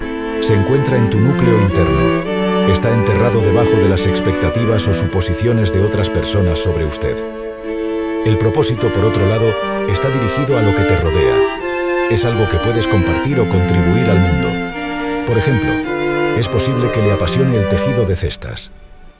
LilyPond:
<<
  \new Staff \with { instrumentName = "violin" } { \time 4/4 \tempo 4 = 106 a'2~ a'8 b'8 cis''4 | d''4 b'4 a'4 d''4~ | d''4 cis''2.~ | cis''2.~ cis''8 d''8~ |
d''4. e''4 f''4 ais''8~ | ais''8 a''4 g''2 f''8~ | f''2. g''4 | f''4 dis''2 d''4 | }
  \new Staff \with { instrumentName = "violin" } { \time 4/4 e'2 f'4 g'4 | a'4 g'4 e'4 a'8 fis'8 | e'1~ | e'4. a'2 f'8~ |
f'8 ais'2 a'4 g'8~ | g'8 c''4 d''4 c''8 ais'8 a'8~ | a'2 ais'2 | b'4 c''2 b'4 | }
  \new Staff \with { instrumentName = "viola" } { \time 4/4 c'2~ c'8 d'8 e'4 | d'2 cis'4 d'4 | b4 a2.~ | a4. e'2 d'8~ |
d'8 g'2 d'4 g'8~ | g'8 f'4. e'16 d'16 e'4 c'8~ | c'2 d'4 dis'4 | f'4 g'2. | }
  \new Staff \with { instrumentName = "cello" } { \time 4/4 a4. g8 f4 e4 | fis4 g4. a16 g16 fis8 b8 | gis8 e8 a2.~ | a2.~ a8 ais8 |
a8 ais8 g8 c'4 d'4 e'8~ | e'8 f'4 ais4 c'4 f8~ | f2 ais4 dis4 | d4 c8 d8 dis8 f8 g4 | }
>>